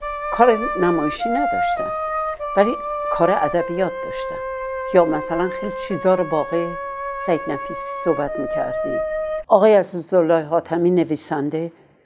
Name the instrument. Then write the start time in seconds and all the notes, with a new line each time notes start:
flute
0.01 D5
1.18 F5
1.76 D#5
2.39 D5
3.57 C5
5.88 C#5
8.24 D#5